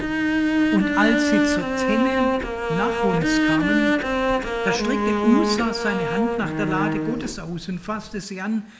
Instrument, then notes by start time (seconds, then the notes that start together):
cello
0.00 D#4
0.80 D4
1.60 C4
2.43 A#3
3.21 D#4
3.60 D4
4.02 C4
4.43 A#3
4.78 G#3
5.60 A#3
6.42 D#3